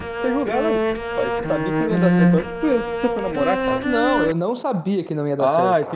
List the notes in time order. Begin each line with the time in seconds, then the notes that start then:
0.00 A#3
0.49 A3
0.95 A#3
1.44 D#3
1.90 F3
2.42 A#3
3.34 C4
3.81 D4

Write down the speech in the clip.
Você julgar ela, rapaz. Você sabia que não ia dar certo antes. Por que você foi namorar, cara? Não, eu não sabia que não ia dar Ah, certo.